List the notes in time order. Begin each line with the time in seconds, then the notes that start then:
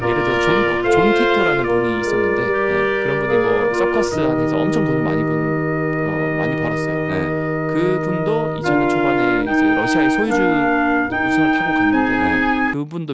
0.00 A#3 F4 A#4 D5
0.83 A3 C5 F5
1.63 A#3 A#4 D5
2.05 G#3
2.44 G3 G4
3.25 A#3 G#4
3.70 F4
4.10 D#3 G4 D#5
8.62 D4 F4 F5
9.45 D#4 G5
10.26 A#3 D4 F5
11.09 D#4 G5
11.91 C4 G#4 G#5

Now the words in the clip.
예를 들어 존, 200억. 존 티토라는 분이 있었는데 네. 그런 분이 뭐 서커스 안에서 엄청 돈을 많이 분 어, 많이 벌었어요. 네. 그 분도 2000년 초반에 이제 러시아의 소유즈 우주선을 타고 갔는데 네. 그분도